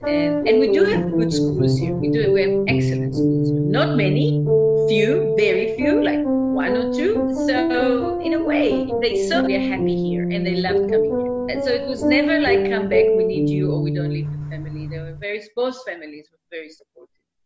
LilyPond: \new Staff \with { instrumentName = "tuba" } { \time 4/4 \tempo 4 = 135 d'4 a8 g8 f8 e8 d8 c8 | f8 d8 g4 c4 d4~ | d2 a2~ | a4 d'4 c'4 b4 |
c'8 d'8 e'8 c'8 f'8 e'8 d'8 c'8 | ais8 g8 c'4 f2 | g8 a8 b4 cis'4 d'4 | g4 a4 d2 | }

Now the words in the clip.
and and we do have good schools here. We do. We have excellent schools here. Not many, few, very few, like one or two. So in a way, they saw we are happy here and they loved coming here. So it was never like come back, we need you or we don't leave the family. They were very both families were very supportive.